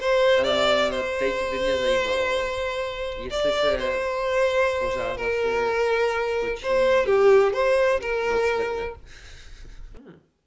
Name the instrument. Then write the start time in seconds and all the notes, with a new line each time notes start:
violin
0.00 C5
0.44 D5
0.90 C5
3.30 D5
3.78 C5
5.17 A#4
6.62 C5
7.06 G4
7.53 C5
8.00 A#4